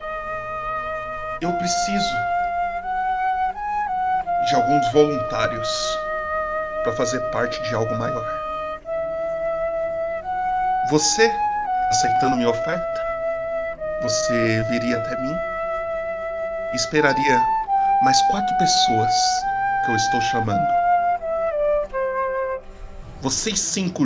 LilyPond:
\new Staff \with { instrumentName = "flute" } { \time 4/4 \tempo 4 = 85 dis''2 f''2 | fis''4 gis''8 fis''8 f''4 dis''4~ | dis''1~ | dis''8 e''2 fis''4 gis''8~ |
gis''8 fis''4 e''2 dis''8~ | dis''8 e''2.~ e''8 | a''4 g''4 fis''4. g''8~ | g''4 f''4 e''8 d''8 c''4 | }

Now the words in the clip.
eu preciso de alguns voluntários para fazer parte de algo maior. Você, aceitando minha oferta, você viria até mim e esperaria mais quatro pessoas que eu estou chamando. Vocês cinco